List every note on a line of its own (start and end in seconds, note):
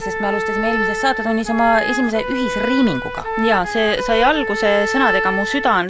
0.00 1.45 A4
1.45 2.13 G#4
2.13 3.21 B4
3.24 3.60 A4
3.63 3.96 G#4
3.96 4.32 B4
4.32 5.77 A4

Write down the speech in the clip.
sest me alustasime eelmises saatetunnis oma esimese ühisriiminguga. jaa, see sai alguse sõnadega Mu süda on